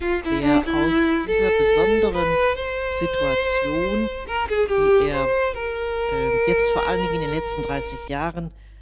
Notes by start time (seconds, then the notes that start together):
0.00 F4
0.24 E4
0.42 D4
0.65 E4
1.27 A4
2.14 B4
2.55 C5
4.27 A#4
4.49 G#4
4.68 G4
5.12 C5
5.54 A#4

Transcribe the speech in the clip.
der aus dieser besonderen Situation, die er äh, jetzt vor allen Dingen in den letzten 30 Jahren